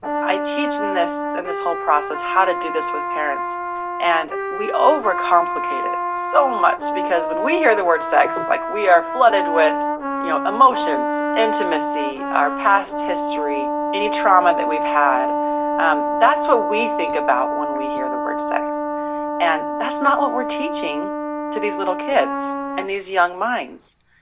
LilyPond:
\new Staff \with { instrumentName = "trombone" } { \time 4/4 \tempo 4 = 84 d'2 g'4 f'4~ | f'2 g'4 f'4~ | f'4. d'8 dis'4 e'4~ | e'4 d'4 cis'4 d'4~ |
d'4 cis'4 d'2~ | d'1~ | d'1~ | d'2. cis'4 | }